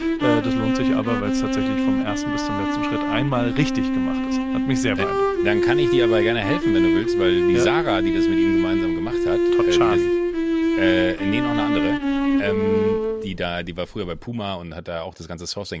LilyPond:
\new Staff \with { instrumentName = "viola" } { \time 4/4 \tempo 4 = 145 e'8 d'8 c'4. b8 c'4~ | c'4 d'2. | c'1 | g'4 f'2~ f'8 d'8 |
e'4 f'2 e'4~ | e'2 f'2~ | f'4 e'2 d'4~ | d'4 cis'4 a2 | }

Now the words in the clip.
Äh, das lohnt sich aber, weil es tatsächlich vom ersten bis zum letzten Schritt einmal richtig gemacht ist. Hat mich sehr dann, beeindruckt. Dann kann ich dir aber gerne helfen, wenn du willst, weil die ja. Sarah, die das mit ihm gemeinsam gemacht hat, äh, das, äh, nee, noch eine andere. Ähm, die da, die war früher bei Puma und hat da auch das ganze Sourcing